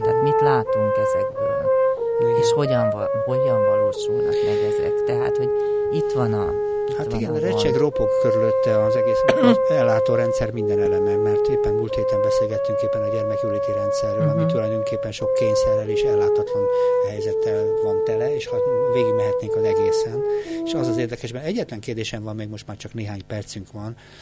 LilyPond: \new Staff \with { instrumentName = "horn" } { \time 4/4 \tempo 4 = 91 a'4 c''4 cis''8 c''8 ais'4 | dis''8 cis''8 c''4 gis'2~ | gis'2. ais'4 | c''1 |
gis'2 c''4 cis''4~ | cis''2. c''4 | gis'4 b'4 a'2 | b'4. a'4 gis'8 e'4 | }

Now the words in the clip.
Tehát mit látunk ezekből? Igen. És hogyan, hogyan valósulnak meg ezek? Tehát, hogy itt van a itt hát igen, recseg ropog körülötte az egész az ellátórendszer minden eleme, mert éppen múlt héten beszélgettünk éppen a gyermekjóléti rendszerről, uh-huh. ami mhm. tulajdonképpen sok kényszerrel és ellátatlan helyzettel van tele, és ha végig mehetnénk az egészen. És az az érdekes, mert egyetlen kérdésem van, még most már csak néhány percünk van,